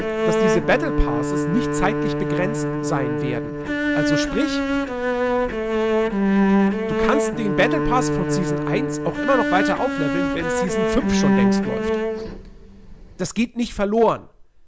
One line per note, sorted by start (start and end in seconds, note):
0.00 0.59 A3
0.59 3.65 D3
3.66 4.27 D4
4.27 4.88 C#4
4.88 5.49 B3
5.51 6.11 A3
6.11 6.71 G3
6.71 7.32 A3
7.33 9.14 D3
9.14 9.75 D4
9.77 10.38 C#4
10.40 10.68 B3
10.68 10.98 A3
11.02 11.63 G3
11.64 12.25 A3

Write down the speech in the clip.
dass diese Battle Passes nicht zeitlich begrenzt sein werden. Also sprich, du kannst den Battle Pass von Season 1 auch immer noch weiter aufleveln, wenn Season 5 schon längst läuft. das geht nicht verloren.